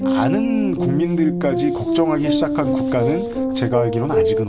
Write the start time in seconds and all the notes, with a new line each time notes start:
0.00 C4
0.76 F3
1.50 F4
1.84 E4
2.23 D4
2.63 C4
2.97 A#3
3.34 C4
3.71 A#3
4.10 A3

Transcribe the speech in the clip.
않은 국민들까지 걱정하기 시작한 국가는 제가 알기로는 아직은